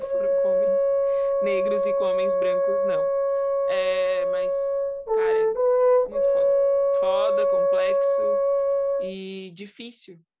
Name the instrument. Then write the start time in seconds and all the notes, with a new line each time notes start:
horn
0.00 C#5
5.07 A4
5.55 B4
6.12 C#5